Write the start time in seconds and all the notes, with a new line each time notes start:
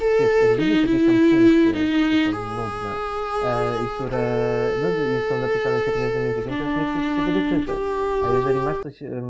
0.00 A4
0.58 D#4
0.86 E4
1.74 D#4
2.32 G#4
4.12 A4
6.48 D4
7.67 G4